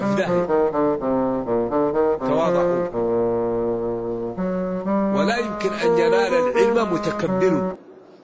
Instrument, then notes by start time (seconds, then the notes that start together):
bassoon
0.00 G3
0.26 F3
0.47 D#3
0.72 D3
0.99 C3
1.45 A#2
1.69 D3
1.92 D#3
2.19 C3
2.42 F3
2.91 A#2
4.36 F#3
4.84 G3
5.35 G#3
5.80 A#3
6.27 B3
6.53 A#3
6.75 G#3
7.26 F#3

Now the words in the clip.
في داهية. تواضعوا. ولا يمكن أن ينال العلم متكبر